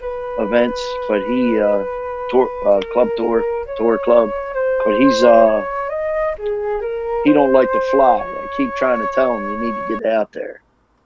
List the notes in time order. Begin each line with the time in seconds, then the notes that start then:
0.00 B4
2.74 A#4
3.66 C#5
4.54 C5
5.45 C#5
5.89 D#5
6.38 G#4
6.81 A#4
7.26 C5
8.17 C#5